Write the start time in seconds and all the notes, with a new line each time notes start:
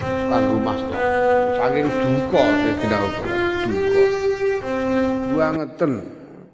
0.00 C4
0.93 B3
1.86 C4
2.33 D4
2.77 D#4
3.25 F4
3.69 G4
4.62 C4